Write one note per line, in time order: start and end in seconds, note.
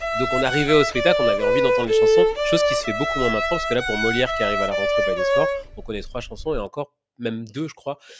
0.00 0.45 E5
0.45 0.67 F#5
0.67 0.91 E5
0.94 1.39 D5
1.39 1.87 B4
1.87 2.35 A4
2.35 2.83 D5
2.83 3.77 E5
3.77 4.25 F#5
4.26 4.71 E5
4.71 5.16 D5
5.16 5.63 C#5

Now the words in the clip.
Donc on arrivait au spectacle, on avait envie d'entendre les chansons, chose qui se fait beaucoup moins maintenant, parce que là pour Molière qui arrive à la rentrée au Palais des Sports, on connaît trois chansons et encore même deux, je crois.